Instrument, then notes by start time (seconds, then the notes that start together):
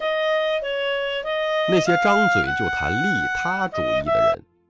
clarinet
0.00 D#5
0.62 C#5
1.24 D#5
1.86 F5
2.45 F#5
3.72 D#5
4.05 E5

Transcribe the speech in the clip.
那些张嘴就谈利他主义的人。